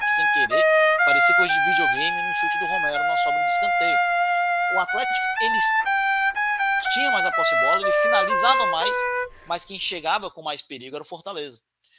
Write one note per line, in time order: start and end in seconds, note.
0.00 0.49 G#5
0.50 0.98 D#5
0.98 1.47 F5
1.48 1.95 G5
1.95 2.92 G#5
2.93 4.87 F5
4.87 5.35 F#5
5.35 5.84 A5
5.85 6.34 G5
6.34 6.59 G#5
6.59 6.83 G5
6.84 7.32 F#5
7.32 7.81 E5
7.82 8.29 D5
8.29 8.78 C5
8.80 9.29 B4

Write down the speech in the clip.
que sem querer, parecia coisa de videogame, num chute do Romero, numa sobra de escanteio. O Atlético, ele tinha mais a posse de bola, ele finalizava mais, mas quem chegava com mais perigo era o Fortaleza.